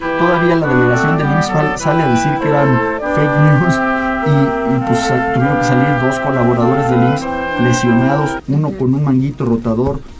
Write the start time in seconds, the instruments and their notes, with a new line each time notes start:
0.00 bassoon E3, clarinet E4, oboe G4, flute B4
0.61 bassoon B3, clarinet D4, oboe F#4, flute D5
0.90 bassoon A3, clarinet C4
1.17 bassoon G3, clarinet B3, oboe G4
1.48 bassoon F#3, oboe A4
1.78 bassoon E3, clarinet E4, oboe B4, flute G5
2.39 bassoon A3, oboe A4, flute C5
2.98 bassoon B3, clarinet D4, oboe G4, flute D5
3.59 bassoon C4, clarinet C4, flute E5
4.20 bassoon A#3
4.80 bassoon A3, oboe A4, flute F5
5.39 bassoon B3, clarinet D4, oboe G4
5.98 bassoon C4, clarinet C4, flute E5
6.58 bassoon A3, oboe A4, flute F5
6.90 oboe B4
7.18 bassoon E3, oboe C5, flute G5
7.50 clarinet D4
7.82 bassoon C3, clarinet E4
8.10 oboe A#4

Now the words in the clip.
Todavía la delegación del IMSS sale a decir que eran fake news y, pues tuvieron que salir dos colaboradores del IMSS lesionados, uno con un manguito rotador